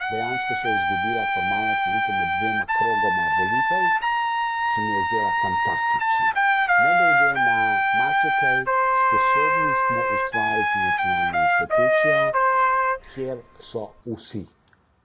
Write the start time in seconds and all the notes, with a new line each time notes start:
0.00 F#5
0.64 G5
2.67 A5
4.01 A#5
5.99 A5
6.35 G5
6.68 F5
7.35 G5
8.65 C5
10.32 G#5
10.98 G5
11.32 F5
11.69 D#5
12.33 C5